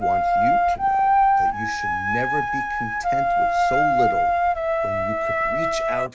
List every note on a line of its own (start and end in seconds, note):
0.00 0.76 F5
0.77 1.52 G5
1.52 3.03 G#5
3.03 4.54 F5
4.54 6.06 E5